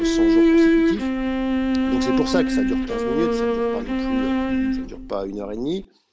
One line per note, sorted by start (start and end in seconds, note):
0.00 0.97 E4
0.98 2.88 C4
2.88 3.85 A#3
3.87 4.84 C4